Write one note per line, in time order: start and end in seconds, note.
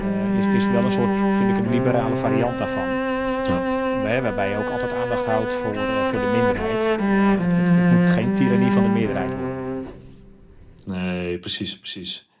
0.00 1.64 G3
1.65 2.45 C3
2.45 4.10 C4
4.10 5.74 B3
5.75 6.14 C4
6.14 6.55 B3
6.58 6.99 A3
6.99 7.39 G3
7.39 8.21 F3
8.22 9.02 G3
9.02 9.84 C3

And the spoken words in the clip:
is, is wel een soort, vind ik, een liberale variant daarvan. Ja. Waarbij je ook altijd aandacht houdt voor, voor de minderheid. Het, het, het moet geen tirannie van de meerderheid worden. Nee, precies, precies.